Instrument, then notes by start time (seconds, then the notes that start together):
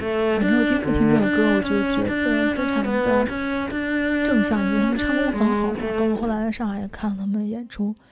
cello
0.00 A3
0.41 D4
0.84 D3
1.22 D4
1.62 C#4
2.08 D4
2.56 C#4
2.85 B3
3.28 C#4
3.71 D4
4.54 C#4
4.96 D4
5.33 G#3
5.81 A3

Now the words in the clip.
反正我第一次听这个歌，我就觉得非常的。正向以及他们唱功很好嘛，包括后来在上海看他们演出